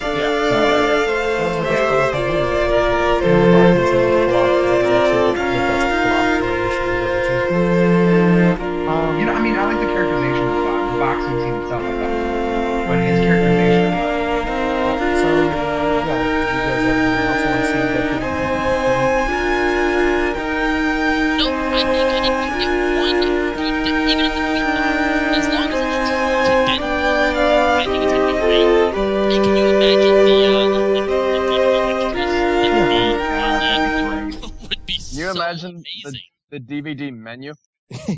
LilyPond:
<<
  \new Staff \with { instrumentName = "violin" } { \time 4/4 \tempo 4 = 56 f''4. e''8 d''4 c''4 | d''4 f''4 c''2 | ais'2. f''4~ | f''2. g''4~ |
g''4 gis''2 g''4 | gis''2 g''2 | gis''4 g''8 f''8 dis''4 d''4~ | d''4 dis''4 f''4 g''4 | }
  \new Staff \with { instrumentName = "violin" } { \time 4/4 d''4 c''4. ais'8 a'8 c''8~ | c''8 ais'16 a'16 ais'2 a'4 | f'1 | a'4 ais'2.~ |
ais'4 c''4 ais'2 | c''4 ais'2. | c''4 d''4 g'8 a'8 b'4~ | b'4 c''4 ais'2 | }
  \new Staff \with { instrumentName = "viola" } { \time 4/4 a'4. g'8 f'2~ | f'2.~ f'8 dis'8 | d'2. c'4~ | c'8 d'4 dis'8 f'8 d'8 dis'4~ |
dis'2 f'4 dis'4~ | dis'4 f'4 dis'2~ | dis'4 d'4 dis'8 f'8 g'4~ | g'2 f'4 dis'4 | }
  \new Staff \with { instrumentName = "cello" } { \time 4/4 d'4 a4 ais4 f8 a8 | ais8 c'8 cis'8 dis'8 f'4 f4 | ais2. a4 | f4 ais8 c'8 d'8 ais8 dis'4 |
d'4 c'4 d'4 dis'4 | c'4 d'4 dis'4 d'4 | c'4 b4 c'4 g4~ | g4 c'4 d'4 dis'4 | }
>>